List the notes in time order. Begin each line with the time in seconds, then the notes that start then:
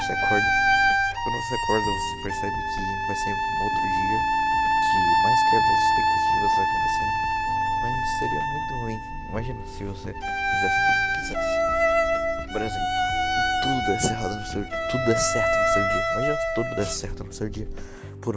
0.00 G5
1.14 A#5
2.28 A5
10.20 G5
11.34 E5
12.46 F#5
14.70 E5